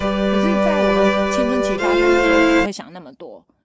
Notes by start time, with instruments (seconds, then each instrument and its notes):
0.00 cello G3, viola G4, violin B4 D5
1.77 cello A3, viola F4, violin C5 F5
2.23 viola E4